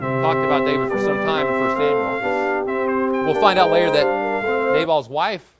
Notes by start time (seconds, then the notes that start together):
0.00 C3 C4 G4 E5
0.48 C4
0.89 G3 B3 D5
1.33 C4 E5
1.75 A3 A4 F5
2.20 B3 D4 G4
2.65 C4 E5
2.87 C5
3.12 G5
3.32 A#3 D4
3.53 G#3 D#4 C5
3.99 G3 D4 F5
4.21 A#4
4.40 A3 C4 C5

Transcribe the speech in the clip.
talked about David for some time in 1 Samuel. We'll find out later that Nabal's wife